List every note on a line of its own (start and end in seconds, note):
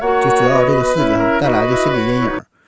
0.00 0.48 A#3
0.00 0.94 F#4
0.00 0.71 C#5
0.00 0.47 F#5
0.47 0.95 B3
0.47 0.95 D#5
0.71 1.18 B4
0.94 1.41 C#4
0.94 1.42 E4
0.94 1.43 E5
1.18 1.42 A#4
1.41 1.65 D#4
1.41 2.15 F#4
1.41 2.39 B4
1.41 1.93 D#5
1.69 1.93 E4
1.93 2.39 F#4
1.93 2.39 C#5
2.17 2.28 E4
2.28 2.39 D#4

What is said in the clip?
就主要这个事件哈带来的心理阴影，